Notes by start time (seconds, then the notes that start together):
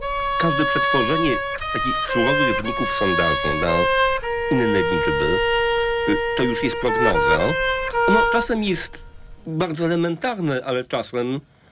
0.00 C#5
1.60 D#5
2.08 C5
2.64 C#5
3.67 C5
4.22 A#4
6.86 A4
7.13 A#4
7.38 C5
7.93 A#4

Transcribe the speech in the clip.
Każde przetworzenie takich surowych wyników sondażu na inne liczby, y, to już jest prognoza. Ono czasem jest bardzo elementarne, ale czasem